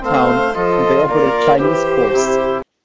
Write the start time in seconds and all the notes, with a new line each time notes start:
0.00 A3 C4 C5 F5
0.53 F3 F4 A4 D#5
1.08 A#3 A#4 D5
1.56 E3 G4 C5
2.12 C3 E4